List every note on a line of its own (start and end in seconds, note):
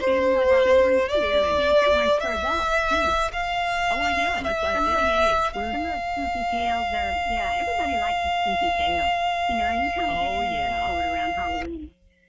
0.00 1.09 C5
1.09 2.20 D5
2.20 3.31 E5
3.32 4.43 F5
4.43 5.53 E5
5.53 11.64 F5